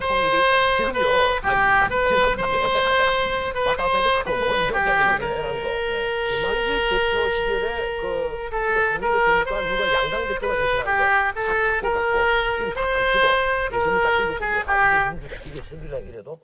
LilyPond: \new Staff \with { instrumentName = "oboe" } { \time 4/4 \tempo 4 = 127 c''2 b'4 g'4 | b'4 c''2~ c''8 b'8 | c''4 b'4 g'4 ais'4~ | ais'1~ |
ais'2 a'4 ais'4 | c''2 b'4 g'4 | a'4 ais'2 c''4~ | c''4 ais'4. gis'8 g'4 | }